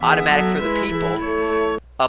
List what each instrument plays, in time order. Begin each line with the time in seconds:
0.00 cello E3, clarinet B3, horn G#4, oboe E5
0.29 cello F#3, horn A4
0.58 cello G#3, clarinet E4, horn B4
0.90 cello E3, horn G#4
1.18 cello A3, horn A4, oboe C#5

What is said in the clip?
Automatic for the People. A